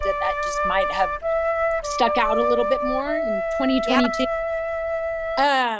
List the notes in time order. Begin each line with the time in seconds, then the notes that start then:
0.00 D5
1.21 E5
1.82 D5
3.05 E5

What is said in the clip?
that, that just might have stuck out a little bit more in 2022. Yeah.